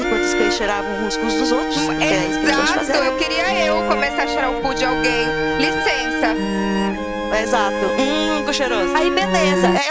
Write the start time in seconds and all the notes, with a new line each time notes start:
0.00 D4 F4 A#4 F5
0.59 D#4 G5
1.75 D#3
2.30 D#4
2.58 D4
2.90 C4 C5
3.17 A#3
3.48 G#3 F5
4.04 A#3 D4 A#4
4.61 D#3 D#4 G5
5.78 D#4
6.34 G3 A#5
6.89 G#3 G#5
6.95 C5
8.65 C#4 F4 C#5
9.20 F#3 F#4 A#5
9.53 F4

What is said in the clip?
enquanto os cães cheiravam uns com os dos outros. Porque é isso que eles gostam de Exato, fazer. eu queria eu começar a cheirar o cu de alguém. Licença. Exato. Hum, cheiroso. Aí, beleza. É,